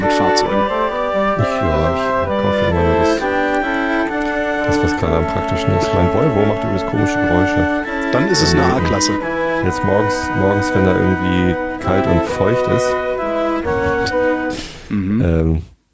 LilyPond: <<
  \new Staff \with { instrumentName = "clarinet" } { \time 4/4 \tempo 4 = 132 d''2. e''4~ | e''4 d''4 c''4 g''4~ | g''4 fis''2 e''4~ | e''2.~ e''16 fis''8.~ |
fis''4~ fis''16 a''2 b''8.~ | b''16 gis''4 fis''2~ fis''8.~ | fis''2 e''4 dis''4~ | dis''4 e''4 fis''2 | }
  \new Staff \with { instrumentName = "flute" } { \time 4/4 a'4 b'8 c''8 d''4. c''16 b'16 | c''4 b'4 a'4 g'4 | a'1~ | a'1~ |
a'2~ a'16 cis''4 b'8.~ | b'1~ | b'2 g'8 a'8 b'4~ | b'2 cis''4 b'4 | }
  \new Staff \with { instrumentName = "cello" } { \time 4/4 fis'4 g'2.~ | g'4. f'8 e'4 d'4 | e'4 d'2 cis'4~ | cis'2.~ cis'16 d'8.~ |
d'4~ d'16 e'4 fis'4 dis'8.~ | dis'16 e'4 dis'2~ dis'8.~ | dis'2 e'4 fis'4~ | fis'4 e'4 cis'4 dis'4 | }
  \new Staff \with { instrumentName = "bassoon" } { \time 4/4 d'4 g8 a8 b8 g8 c'4 | c4 g4 a4 b4 | cis'4 d'4 d4 a4~ | a2.~ a16 d'8.~ |
d'4~ d'16 cis'4 a4 gis8.~ | gis16 e4 b2~ b8.~ | b2 c'4 b4~ | b4 gis4 ais4 b4 | }
>>